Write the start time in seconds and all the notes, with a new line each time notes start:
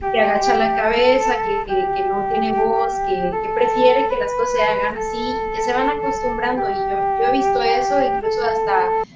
0.01 G4
0.82 A4
1.67 G4
3.31 A4
4.09 B4
4.95 A4
6.56 G4
8.22 A4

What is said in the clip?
que agacha la cabeza, que, que no tiene voz, que, que, prefiere que las cosas se hagan así y que se van acostumbrando. Y yo, yo he visto eso, incluso hasta